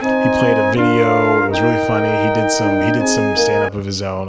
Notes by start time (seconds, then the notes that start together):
0.00 C4 D#4 C5 G#5
0.75 D4 F4 A#4 F5
1.49 D#4 G5
2.63 D4
2.97 C4 G#4 G#5
3.36 A#3 A#4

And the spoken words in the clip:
He played a video. It was really funny. He did some he did some stand up of his own.